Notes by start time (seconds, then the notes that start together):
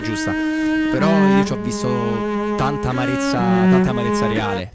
0.00 D#4
0.98 G3
1.45 G#3
2.92 C#4
3.37 F#3
3.87 G#3
4.38 A#3